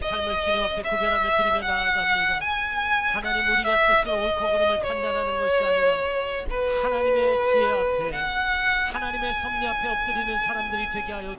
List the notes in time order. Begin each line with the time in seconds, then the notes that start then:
0.01 D#5
0.83 E5
1.61 F#5
2.40 G#5
3.24 F#5
3.64 E5
4.05 D#5
4.83 C#5
6.49 B4
8.12 F#5
8.93 G#5